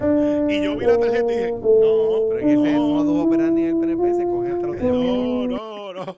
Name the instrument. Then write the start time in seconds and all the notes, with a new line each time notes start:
tuba
0.00 D4
0.81 A#3
1.62 A3
2.41 D4
3.20 E4
3.98 F4
4.80 B3